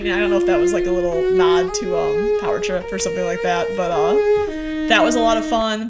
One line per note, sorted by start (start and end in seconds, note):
0.01 1.12 F4
1.12 1.67 F#4
1.67 2.79 G#4
2.81 3.92 A#4
3.92 4.47 G#4
4.47 5.59 D#4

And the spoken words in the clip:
And I don't know if that was like a little nod to um Power Trip or something like that, but uh, that was a lot of fun.